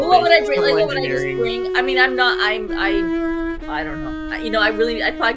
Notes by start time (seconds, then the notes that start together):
0.00 G#4
0.90 F#4
2.67 E4
3.61 D#4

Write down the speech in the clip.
Well, what would I bring? Like, what would I just bring? I mean, I'm not. I'm. I. I don't know. I- You know, I really. I'd probably